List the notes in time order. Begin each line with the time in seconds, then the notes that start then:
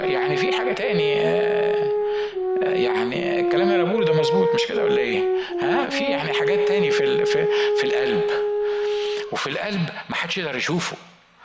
0.00 F#4
0.79 G#4
2.32 F#4
3.12 F4
3.90 A#4
4.69 G#4
5.05 F#4
5.49 F4
5.86 C#4
6.22 G#4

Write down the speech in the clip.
يعني في حاجة تاني يعني الكلام اللي أنا بقوله ده مظبوط مش كده ولا إيه؟ ها؟ في يعني حاجات تاني في في في القلب. وفي القلب ما حدش يقدر يشوفه.